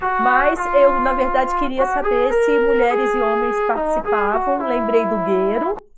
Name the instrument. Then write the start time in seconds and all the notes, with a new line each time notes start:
trombone
0.01 F#4
0.56 F4
1.78 F#4
2.03 G#4
2.30 A#4
2.89 G#4
3.75 D#4
4.04 G#4
4.33 F#4
4.59 E4